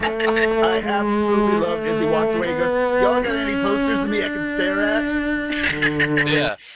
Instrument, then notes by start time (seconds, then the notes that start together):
cello
0.00 A3
0.82 G#3
1.62 A3
2.43 B3
3.25 C#4
4.07 D4
5.70 D3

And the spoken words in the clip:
I absolutely loved as he walked away. He goes, "Y'all got any posters of me I can stare at?" Yeah,